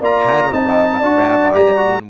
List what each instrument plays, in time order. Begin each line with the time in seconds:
0.00 tuba A#3, trombone F4, horn D5, trumpet A#5
0.51 tuba C4, trombone D#4, horn D#5, trumpet A5
0.99 tuba D4, trombone F#4, horn D5
1.52 tuba G3, trombone G4, trumpet A#5
1.76 trombone F#4